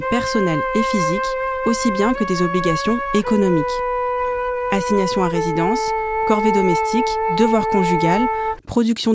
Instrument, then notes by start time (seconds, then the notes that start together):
flute
0.00 C5
2.14 C#5
3.23 B4
5.33 A4